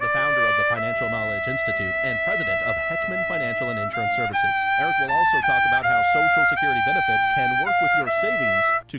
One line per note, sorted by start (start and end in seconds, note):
0.00 0.75 D5
0.75 3.92 E5
3.92 4.30 F5
4.32 5.07 G5
5.08 5.43 A5
5.43 5.80 G5
5.82 6.56 F5
6.56 7.65 G5
7.65 8.03 F5
8.05 8.80 E5